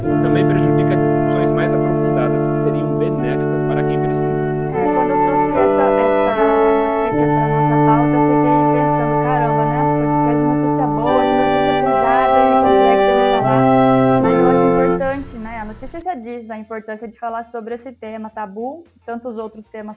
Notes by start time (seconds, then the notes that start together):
0.00 D3 A3 F4 D5
3.16 F#4
4.73 F#3 D4 A4
5.53 G3 B4 E5
6.31 A3 C#4 A4
7.08 D3 D4 F#5
11.04 B3 G4 D5
11.84 C4 E5
12.63 G3 D5
13.04 B3
13.40 C3 C4 E5
14.21 F3 F4 A4